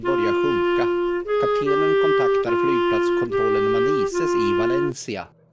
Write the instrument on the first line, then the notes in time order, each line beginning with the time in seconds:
clarinet
0.02 F4
1.25 G#4
1.64 G4
2.45 F4
3.29 G4
4.11 F4